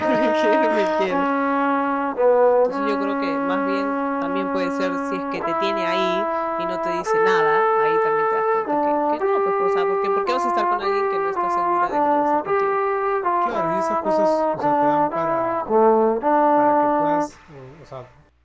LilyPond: \new Staff \with { instrumentName = "trombone" } { \time 4/4 \tempo 4 = 111 dis'2 cis'2 | b4 cis'2.~ | cis'2 e'2~ | e'4 a'2. |
d'4 g'2 f'4 | g'4 f'4 d'4 g'4~ | g'8 f'8 e'4 dis'4 d'4 | e'4 a4 d'2 | }